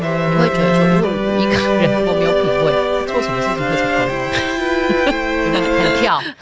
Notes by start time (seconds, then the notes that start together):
0.00 E3 G4 C5 E5
0.52 F3
1.02 G3 B4 D5
2.06 B3 D5
3.06 C4 C5 E5
3.57 D4 F5
4.08 E4 G5
4.56 F4 B4
5.08 A3 E4 C5
5.61 F5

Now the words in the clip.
你会觉得说，如果一个人如果没有品味，他做什么事情会成功呢？有没有很跳？